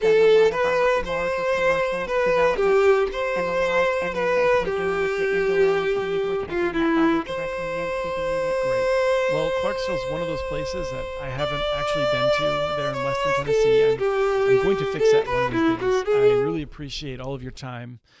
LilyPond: \new Staff \with { instrumentName = "violin" } { \time 4/4 \tempo 4 = 116 a'4 b'4 c''2 | b'4 g'4 c''2 | b'4 g'2.~ | g'8 f'8 e'4 c''2~ |
c''1~ | c''2 d''2~ | d''4 cis''4 a'4 g'4~ | g'4 a'8 b'8 e'8 fis'8 gis'4 | }